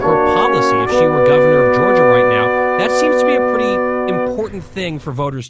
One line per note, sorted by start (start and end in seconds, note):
0.00 0.89 A#3
0.00 0.44 D4
0.00 4.36 F#4
0.00 0.86 C#5
0.44 0.88 C#4
0.86 4.37 B3
0.86 4.38 B3
0.86 4.33 D5